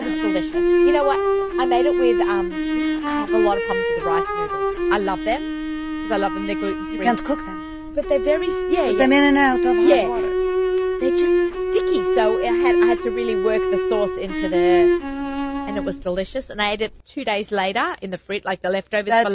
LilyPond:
\new Staff \with { instrumentName = "viola" } { \time 4/4 \tempo 4 = 120 dis'4 f'4 g'4 f'4~ | f'4 dis'4 d'8 f'8 ais'4 | g'8 gis'8 g'8 f'8 dis'2~ | dis'1 |
fis'2. f'4 | fis'2 f'4 fis'4~ | fis'4 f'4 fis'2~ | fis'8 dis'8 f'4 cis'2 | }